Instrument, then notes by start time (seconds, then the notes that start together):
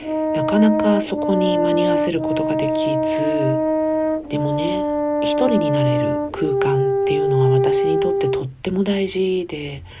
horn
0.00 D#4
1.07 D4
2.12 D#4
4.23 D4
6.35 G4